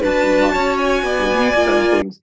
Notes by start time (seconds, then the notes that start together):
0.00 D4 F#4 B4 A5
0.53 C#4 C#5
0.77 G#5
1.02 B3 D5
1.54 A#3 F4